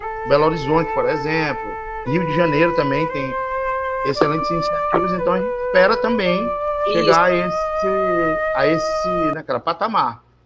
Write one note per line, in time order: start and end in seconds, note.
0.00 2.05 A4
2.05 3.08 B4
3.08 4.12 C5
4.14 5.17 D5
5.17 6.21 B4
6.24 7.26 D5
7.26 9.33 D#5